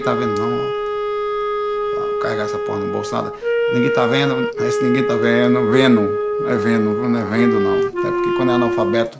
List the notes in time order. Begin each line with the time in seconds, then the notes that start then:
0.00 G#4
3.41 A#4
4.54 G#4
7.33 G4
7.92 F4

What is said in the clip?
tá vendo, não. Vou carregar essa porra no bolso, nada. Ninguém tá vendo, esse ninguém tá vendo, vendo. É vendo, não é vendo, não. É porque quando é analfabeto,